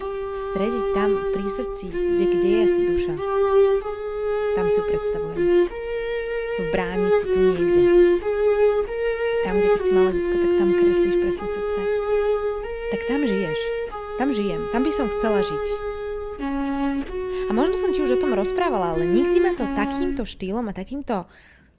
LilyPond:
\new Staff \with { instrumentName = "viola" } { \time 4/4 \tempo 4 = 95 g'2. f'4~ | f'4 g'4 gis'2~ | gis'8 f'8 ais'2 gis'8 fis'8 | f'4 gis'4 ais'4 gis'8 fis'8 |
f'2 gis'2 | ais'2 gis'2~ | gis'2 cis'4 fis'4~ | fis'2 f'4 cis'4 | }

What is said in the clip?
v strede tam pri srdci, kde, kde je asi duša. Tam si ju predstavujem. V bránici, tu niekde. Tam, kde keď si malé detsko, tak tam kreslíš presne srdce. Tak tam žiješ. Tam žijem. Tam by som chcela žiť. A možno som ti už o tom rozprávala, ale nikdy ma to takýmto štýlom a takýmto